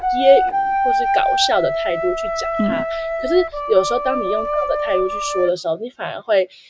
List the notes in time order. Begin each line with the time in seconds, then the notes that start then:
0.00 F#5
0.51 G5
1.50 E5
3.52 D5